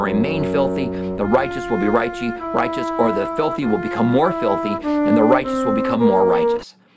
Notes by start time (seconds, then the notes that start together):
0.00 F#2
1.21 F4
2.39 E4
3.61 F4
4.21 E4
4.82 D4
5.42 C4
5.98 A#3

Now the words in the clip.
remain filthy, the righteous will be righteous, righteous, or the filthy will become more filthy, and the righteous will become more righteous.